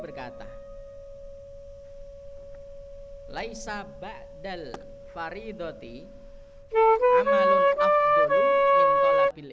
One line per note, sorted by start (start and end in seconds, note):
0.00 6.72 C#5
6.72 6.98 A4
6.98 7.23 B4
7.23 7.74 C#5
7.75 8.27 D5
8.27 9.31 C#5